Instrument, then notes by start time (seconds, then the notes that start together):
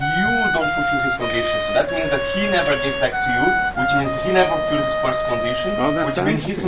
clarinet
0.00 F#5
0.59 F5
1.19 D#5
1.86 C#5
3.11 F#5
3.74 F5
4.03 D#5